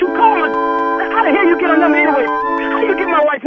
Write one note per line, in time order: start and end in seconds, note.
0.00 1.59 C#4
0.00 1.62 E4
0.00 3.23 A4
0.00 1.62 G5
1.59 2.40 D4
1.59 2.42 D4
1.59 2.03 F#5
2.03 2.42 G5
2.41 3.22 C#4
2.41 3.23 E4
2.41 2.82 A5
2.86 3.04 G5
3.04 3.23 A5